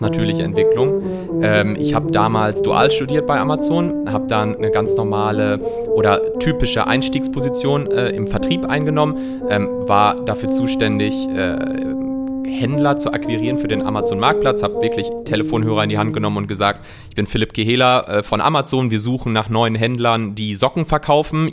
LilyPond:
\new Staff \with { instrumentName = "tuba" } { \time 4/4 \tempo 4 = 118 e4 a8 g8 fis8 e8 fis8 d8 | e8 fis8 g8 a8 b8 c'8 d'4 | c'8 b8 a8 g4 c'8 ais8 a8~ | a8 b4 c'4 b4 g8~ |
g8 c'2 b4.~ | b8 c'2.~ c'8~ | c'4 d'4 dis'8 d'8 c'8 ais8 | gis4 ais4 dis2 | }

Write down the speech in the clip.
natürliche Entwicklung. Ähm, ich habe damals dual studiert bei Amazon, habe dann eine ganz normale oder typische Einstiegsposition äh, im Vertrieb eingenommen, ähm, war dafür zuständig, äh, Händler zu akquirieren für den Amazon-Marktplatz, habe wirklich Telefonhörer in die Hand genommen und gesagt, ich bin Philipp Gehela äh, von Amazon, wir suchen nach neuen Händlern, die Socken verkaufen.